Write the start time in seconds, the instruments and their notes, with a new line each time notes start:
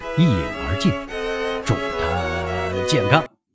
0.00 cello E4, viola G#4, violin B4 E5
0.29 cello D#4
0.52 cello C#4, violin C#5
1.07 cello C4, viola A4, violin D#5 F#5
1.62 cello C#4, viola G#4, violin C#5 E5
1.91 cello B3
2.16 cello A#3, viola F#4, violin F#5
2.46 violin E5
2.69 cello B3, violin B4 D#5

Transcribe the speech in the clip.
一饮而尽。祝他健康，